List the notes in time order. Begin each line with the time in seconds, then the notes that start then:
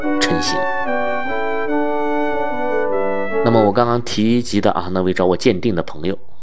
0.00 D4 F#4 B4 F#5
0.25 G#5
0.45 C#4 C#5 A5
0.84 B3 D5 G5
1.24 C#4 E4 A4
1.65 D4 F#5
2.30 C#4
2.49 B3 B4
2.70 A3
2.89 G3 E5
3.29 A3 C#4 A4
3.50 G4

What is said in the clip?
成型。那么我刚刚提及的啊，那位找我鉴定的朋友，